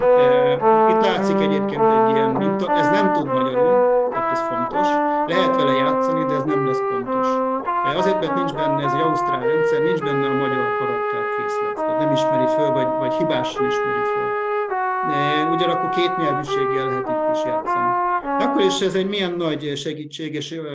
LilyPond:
\new Staff \with { instrumentName = "trombone" } { \time 4/4 \tempo 4 = 102 b4 a4 g4 a4 | g8 d'4 c'8 b4 e'4 | d'4 c'2 g'4 | c'4 f'8 dis'8 cis'8 dis'8 f'4 |
ais'4 gis'2. | dis'2. gis'4~ | gis'4 fis'2. | g'4 dis'4 f'4 cis'4 | }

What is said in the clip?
Itt látszik egyébként egy ilyen minta, ez nem tud magyarul, tehát ez fontos. Lehet vele játszani, de ez nem lesz pontos. Azért, mert nincs benne, ez egy ausztrál rendszer, nincs benne a magyar karakterkészlet. Tehát nem ismeri föl, vagy, vagy hibásan ismeri föl. Ugyanakkor két nyelvűséggel lehet itt is játszani. De akkor is ez egy milyen nagy segítség, és